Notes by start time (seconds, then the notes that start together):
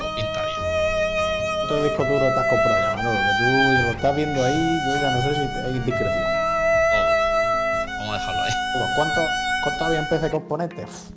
0.00 D#5
2.00 E5
2.96 G5
3.98 F#5
5.90 E5
7.86 F#5